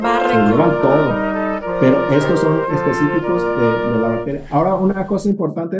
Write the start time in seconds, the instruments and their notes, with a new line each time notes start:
0.00 bassoon A3, clarinet F4, oboe C5, flute F5
0.55 bassoon A#3, oboe A#4, flute D5
0.78 bassoon A3
1.05 bassoon G3, clarinet D#4, flute D#5
1.33 oboe A4
1.60 bassoon F3, clarinet F4, oboe A#4, flute D5
2.12 bassoon D#3, clarinet G4, flute C5
2.67 bassoon F3, clarinet F4, oboe A4
3.22 bassoon A#2, oboe A#4, flute D5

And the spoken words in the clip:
se llevan todo, pero estos son específicos de, de, la bacteria. Ahora, una cosa importante